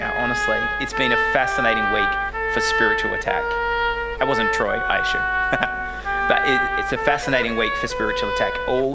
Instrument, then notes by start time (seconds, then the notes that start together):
oboe
0.00 G#4
0.91 A4
1.39 G4
2.32 A4
3.25 A#4
4.18 A4
4.65 F#4
6.03 G4
6.94 A4
7.22 B4
7.46 C#5
7.89 B4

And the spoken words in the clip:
out. Honestly, it's been a fascinating week for spiritual attack. That wasn't Troy, I assume. but it, it's a fascinating week for spiritual attack. All